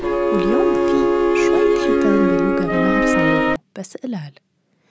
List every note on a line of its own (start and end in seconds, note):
0.00 1.78 C#3
0.00 2.69 F4
0.00 3.13 G#4
0.00 2.66 C#5
1.78 2.68 C#4
2.66 3.56 C4
2.66 3.56 D#4
2.66 3.56 D#5
3.13 3.56 A#4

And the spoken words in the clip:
واليوم في شوية حيتان بلوجا بنهر سان لوران بس قلال.